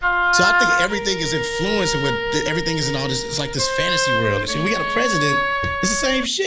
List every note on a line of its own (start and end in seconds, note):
0.01 0.88 F4
0.88 3.57 A#4
3.57 4.47 C5
4.47 6.26 C#5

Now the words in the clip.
So I think everything is influencing with everything is in all this. It's like this fantasy world. And shit. We got Mm-hmm. a president. It's the same shit.